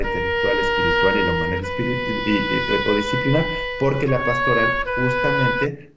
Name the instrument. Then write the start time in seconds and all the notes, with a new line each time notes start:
oboe
0.03 A#4
1.62 B4
4.06 C#5
4.85 B4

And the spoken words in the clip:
intelectual, espiritual y la humana o disciplinar, porque la pastoral justamente